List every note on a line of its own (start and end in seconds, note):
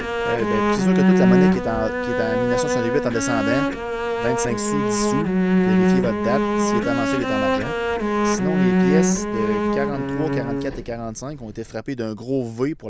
0.00 0.39 A#3
0.39 0.78 G#3
0.78 1.54 F#3
1.54 3.10 B3
3.13 3.72 C#4
3.73 4.48 A#3
4.48 5.25 G#3
5.25 6.03 F#3
6.06 6.83 G#3
6.83 7.21 C#4
7.21 7.60 C4
7.62 8.00 A#3
8.00 8.37 G#3
8.37 9.15 F#3
9.16 9.92 G#3
9.92 10.70 C#3